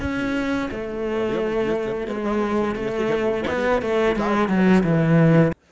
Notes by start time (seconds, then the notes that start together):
0.00 C#4
0.71 A3
2.07 G#3
2.75 A3
3.47 B3
3.81 A3
4.16 G#3
4.48 F#3
4.83 E3